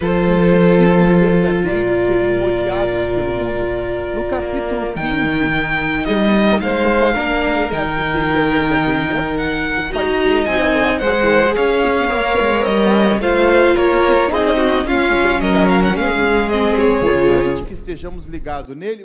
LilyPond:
<<
  \new Staff \with { instrumentName = "violin" } { \time 4/4 \tempo 4 = 109 c''2. d''4~ | d''1~ | d''4 g''2 dis''4 | f''2 g''2~ |
g''4 fis''4 ais''4 gis''4 | fis''4 f''2 dis''4 | f''4 cis''4 dis''4 f''4 | dis''8 f''16 fis''16 f''4 dis''8 cis''4. | }
  \new Staff \with { instrumentName = "violin" } { \time 4/4 a'2. ais'4~ | ais'1~ | ais'1 | c''4 ais'2.~ |
ais'2 dis''2 | c''4 cis''2. | c''4 ais'4 gis'8 fis'8 f'4 | ais'4 gis'2. | }
  \new Staff \with { instrumentName = "viola" } { \time 4/4 f'1~ | f'1~ | f'4 dis'2.~ | dis'4 d'4 dis'2~ |
dis'2 fis'4 dis'4 | gis'2 ais'2 | f'2 dis'4 cis'4~ | cis'2 c'4 f'4 | }
  \new Staff \with { instrumentName = "cello" } { \time 4/4 f2. ais,4~ | ais,1 | ais4 dis2 g4 | gis4 ais4 dis2~ |
dis2 dis'4 c'4 | gis4 cis'4 ais8 gis8 g4 | a4 ais4 c'4 cis'4 | fis4 gis2 cis4 | }
>>